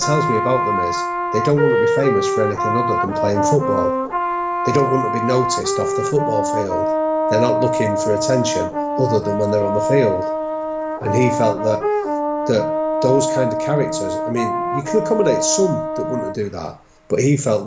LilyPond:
\new Staff \with { instrumentName = "trombone" } { \time 4/4 \tempo 4 = 117 f'2. ais'4 | g'4 f'4 dis'8 d'8 c'4 | f'2. g'4 | d'4 dis'2.~ |
dis'4 d'4 dis'2~ | dis'4. d'4 dis'8 gis'8 d'8~ | d'8 dis'2.~ dis'8 | f'4 dis'2. | }